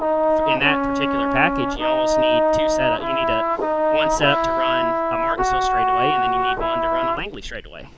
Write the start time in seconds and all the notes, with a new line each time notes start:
0.00 D#4
0.61 C#4
1.78 D#4
2.99 E4
3.60 D#4
4.22 E4
5.37 F#4
6.59 E4